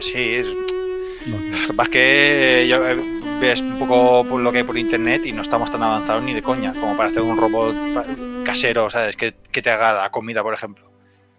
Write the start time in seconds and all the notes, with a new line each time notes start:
0.00 F#4
1.20 D#4
1.77 E4
3.23 D4
3.52 C4
4.10 B3
4.69 E4
5.30 D4
6.42 C4
6.74 D4
7.01 E4
7.59 D4
8.04 C4
8.17 B3